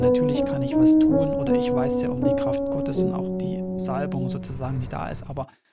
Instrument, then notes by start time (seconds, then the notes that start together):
tuba
0.00 B3
0.34 C#4
0.71 D#4
1.10 C#4
1.46 B3
2.21 C#4
2.95 F#3